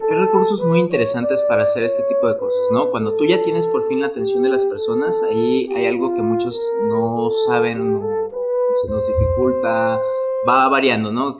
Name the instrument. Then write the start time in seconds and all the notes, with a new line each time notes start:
horn
0.00 A4
0.58 B4
0.90 C#5
1.21 D5
1.79 C#5
2.38 B4
2.97 A4
4.15 G4
4.74 A4
5.66 G4
5.94 F4
6.50 A#4
7.14 A4
7.74 G4
8.00 A4
8.32 B4
8.87 C5